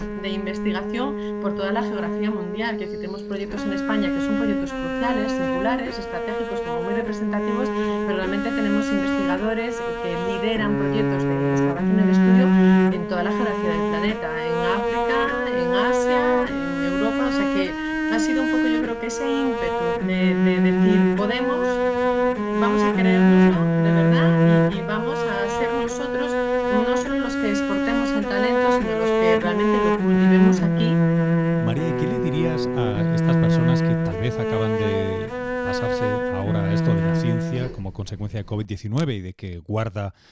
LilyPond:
\new Staff \with { instrumentName = "cello" } { \time 4/4 \tempo 4 = 51 gis2. cis'4 | c'4 ais4 gis4 cis'4 | ais4 cis4 fis4 gis4 | ais4 b4 cis'4 dis'4 |
ais4 fis4 b4 gis8 fis8 | e4 ais4 b4 cis'4 | b8 a8 gis8 fis8 e4 b,4 | e4 a4 b4 e4 | }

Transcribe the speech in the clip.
de investigación por toda la geografía mundial. Que si tenemos proyectos en España que son proyectos cruciales, singulares, estratégicos, como muy representativos, pero realmente tenemos investigadores que lideran proyectos de excavación y de estudio en toda la geografía del planeta, en África, en Asia, en Europa. O sea que ha sido un poco, yo creo que ese ímpetu de, decir, podemos, vamos a creérnoslo de verdad y, vamos a ser nosotros no solo los que exportemos el talento, sino los que realmente lo cultivemos aquí María, ¿y qué le dirías a estas personas que tal vez acaban de pasarse ahora a esto de la ciencia como consecuencia de COVID-19 y de que guarda